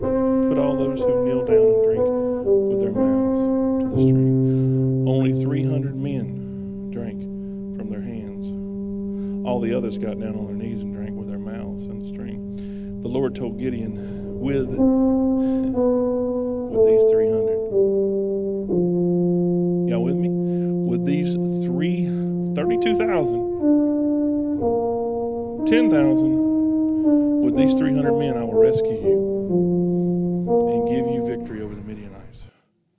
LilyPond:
\new Staff \with { instrumentName = "tuba" } { \time 4/4 \tempo 4 = 61 c'4 b8 a8 b8 g8 c'4 | c2 g2~ | g1~ | g2. c'4 |
b4 a4 g4 f4~ | f2. f'4 | d'4 ais4 dis'4. d'8 | c'8 ais8 a8 g8 f4 ais4 | }